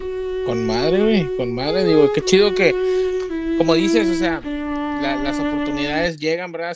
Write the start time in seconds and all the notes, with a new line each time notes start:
0.00 F#4
1.65 G#4
2.20 F#4
3.29 E4
4.44 D4